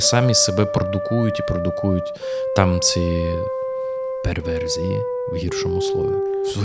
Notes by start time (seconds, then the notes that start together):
0.00 D5
2.20 C5
4.40 B4
5.46 G4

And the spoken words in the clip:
самі себе продукують і продукують там ці перверзії в гіршому слові, в